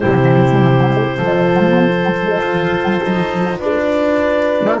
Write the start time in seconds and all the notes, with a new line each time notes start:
0.00 C3 E4 G4 C5
1.18 F3 F4 A4
2.40 F4
3.02 D#4
3.58 D4 B4 D5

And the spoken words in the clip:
entretenerse en la tarde, pero también aquellas que están haciendo office, no